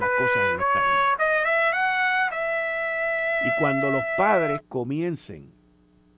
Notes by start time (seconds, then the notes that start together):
0.00 B4
0.58 C#5
1.19 D#5
1.44 E5
1.72 F#5
2.31 E5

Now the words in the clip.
las cosas en esta isla. Y cuando los padres comiencen